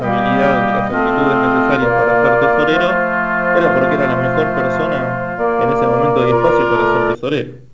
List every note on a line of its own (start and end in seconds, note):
0.00 0.92 G3
0.00 0.90 A#3
0.00 0.90 G4
0.00 1.79 D#5
0.90 1.79 A3
0.90 1.79 C4
0.90 6.28 F4
1.79 2.68 A#3
1.79 2.69 A#3
1.79 2.69 D5
2.69 5.37 F3
2.69 5.38 A3
2.69 5.37 C5
5.37 6.71 A#3
5.37 6.27 A#3
5.37 7.15 D5
6.27 7.15 F4
6.27 7.15 A#4
6.72 7.15 A3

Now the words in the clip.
habilidades y las actitudes necesarias para ser tesorero, era porque era la mejor persona en ese momento y espacio para ser tesorero.